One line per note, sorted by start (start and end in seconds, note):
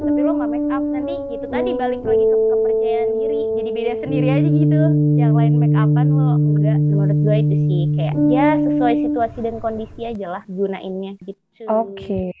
0.00 0.99 D4
0.99 1.50 C#4
1.51 2.02 B3
2.03 4.06 A3
4.06 8.13 D3
8.14 9.15 D4